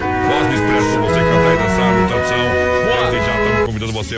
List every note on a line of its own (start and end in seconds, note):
0.00 0.25 B3
0.00 1.02 D#4
0.00 0.50 F#4
0.00 1.05 B4
0.25 0.51 A#3
0.53 1.06 G#3
0.53 0.79 G#4
0.79 1.05 A#4
1.02 1.59 E3
1.02 1.55 G#4
1.02 1.57 B4
1.02 2.10 E5
1.55 2.09 F#3
1.55 3.13 F#4
1.55 2.10 A#4
2.09 2.88 B3
2.09 3.66 B4
2.09 3.12 D#5
2.89 3.15 A#3
3.12 3.66 G#3
3.12 3.66 G#4
3.12 3.65 E5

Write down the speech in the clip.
Cosme Expresso pra você cantar e dançar no Tradição. Boa. Desde já estamos convidando você.